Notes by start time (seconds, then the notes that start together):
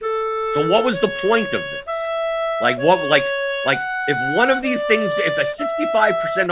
0.01 A4
0.92 C#5
1.86 E5
2.77 C#5
3.70 F#5
4.62 D5
5.58 E5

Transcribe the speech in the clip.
So what was the point of this? Like what like like if one of these things if a 65%